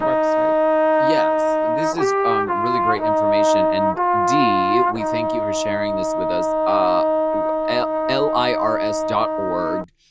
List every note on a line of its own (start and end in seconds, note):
0.00 1.96 D#4
1.99 2.48 G4
2.48 2.97 F4
2.97 3.96 D#4
3.96 4.94 F4
4.94 9.84 D#4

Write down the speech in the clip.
website. Yes, this is um, really great information. And D, we thank you for sharing this with us. Uh, L- lirs.org